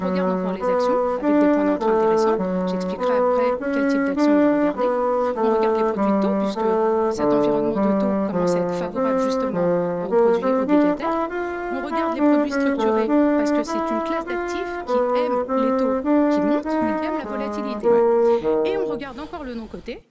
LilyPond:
\new Staff \with { instrumentName = "bassoon" } { \time 4/4 \tempo 4 = 101 fis4 b4 d'4 a4 | fis4 b4 cis'4 d'4 | b4 a4 g4 a4 | d4 g4 f4 c'4 |
f4 ais8 c'8 d'8 e'8 f'4 | e'8 d'8 cis'8 a8 d'4 e'4 | f'4 b4 c'4 d'4 | dis'4 gis4 ais4 dis4 | }